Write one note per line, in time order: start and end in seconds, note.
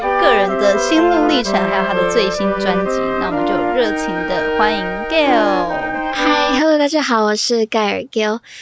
0.00 0.47 B3
0.00 0.94 G4
0.00 0.47 D5
0.00 0.47 G5
0.47 0.70 C4
0.47 1.20 C5
0.47 0.95 E5
0.73 0.93 B3
0.93 1.41 A3
0.93 1.42 F4
0.93 1.42 F5
1.21 1.44 B4
1.43 1.90 G3
1.43 1.90 G4
1.43 2.37 C5
1.43 1.90 E5
1.90 2.37 F3
1.90 2.38 A4
1.90 2.84 D5
2.37 2.83 G3
2.37 3.34 G4
2.37 2.84 B4
2.83 3.27 C4
2.83 3.31 C5
2.83 3.31 D#5
3.27 3.75 D4
3.27 5.91 A#4
3.27 3.78 F5
3.34 3.79 F4
3.78 4.25 D#4
3.78 5.20 D#4
3.78 5.19 G5
4.27 4.73 D#3
4.73 5.21 D#4
5.20 5.66 D4
5.20 5.66 F4
5.20 5.68 G#5
5.66 6.13 D#4
5.66 6.59 G5
5.93 6.15 C5
6.13 6.59 B3
6.13 6.59 D4
6.13 6.59 D5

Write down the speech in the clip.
个人的心路历程，还有她的最新专辑。那我们就热情的欢迎 Gail。嗨，Hello，大家好，我是盖尔 Gill。